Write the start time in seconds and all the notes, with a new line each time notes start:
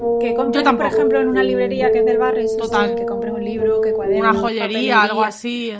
0.00 A#3
0.90 A3
1.32 G3
1.79 A3
2.68 A#3
3.58 A3
4.04 G3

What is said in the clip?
Que compres, Yo tampoco. por ejemplo, en una librería que es del barrio, eso Total. sí, que compres un libro, que cuadernos, Una joyería, algo así, sí.